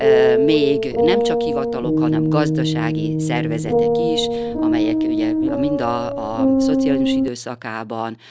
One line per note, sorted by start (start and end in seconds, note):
0.00 0.91 A3
0.94 1.82 A#3
1.82 3.64 D#3
3.69 4.55 A#3
4.55 5.45 D#4
5.46 6.37 C#4
6.37 7.28 C4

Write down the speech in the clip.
még nem csak hivatalok, hanem gazdasági szervezetek is, amelyek ugye mind a, a szocializmus időszakában